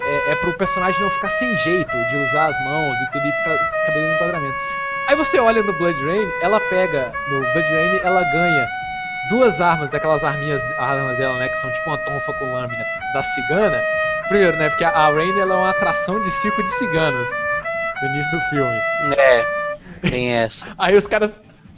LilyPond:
\new Staff \with { instrumentName = "trumpet" } { \time 4/4 \tempo 4 = 97 b'4 cis''4 dis''4 e''4 | fis''4 e''4 dis''4 cis''4~ | cis''2 b'4. cis''8 | dis''4 f''4 fis''2 |
dis''1~ | dis''8 e''8 fis''4 dis''4 e''4 | d''8 cis''8 d''4 cis''4 b'4 | d''8 e''8 fis''4 e''4 d''4 | }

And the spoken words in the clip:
É, é pro personagem não ficar sem jeito de usar as mãos e tudo e pra caber no enquadramento. Aí você olha no Blood Rain, ela pega. No Blood Rain, ela ganha duas armas, daquelas arminhas, armas dela, né? Que são tipo uma tonfa com lâmina da cigana. Primeiro, né? Porque a Rain ela é uma atração de circo de ciganos no início do filme. É, tem essa. Aí os caras.